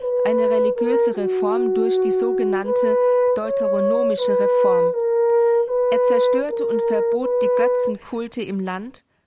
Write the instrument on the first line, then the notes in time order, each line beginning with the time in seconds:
horn
0.00 B4
0.76 A#4
1.14 F#4
2.64 B4
3.42 C#5
4.17 B4
4.93 A#4
5.67 B4
6.48 A#4
7.21 B4